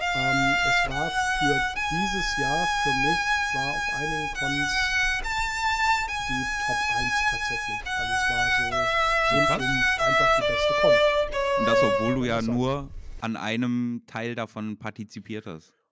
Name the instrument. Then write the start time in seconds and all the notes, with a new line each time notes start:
violin
0.00 F5
0.91 F#5
1.75 G#5
4.34 F#5
5.23 A5
6.08 G#5
7.85 F#5
8.71 E5
9.58 F#5
9.98 E5
10.40 D5
11.32 C#5